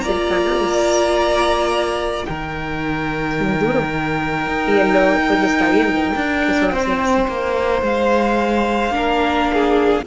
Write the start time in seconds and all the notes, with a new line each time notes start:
0.00 A#3 F4 D5 A#5
2.25 D#3 D#4 A#4 G5
4.46 D#4
6.15 D4
6.71 C4 C5
7.28 A#3
7.81 G#3 F5
8.89 A#3 D4 A#4
9.53 G#4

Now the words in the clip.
cercana es, es muy duro. Y él lo, pues lo está viendo, ¿no? Que eso va a ser así. Él lo